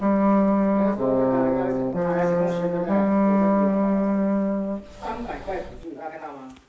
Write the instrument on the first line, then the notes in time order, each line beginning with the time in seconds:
bassoon
0.00 G3
0.97 C3
1.93 F3
2.87 G3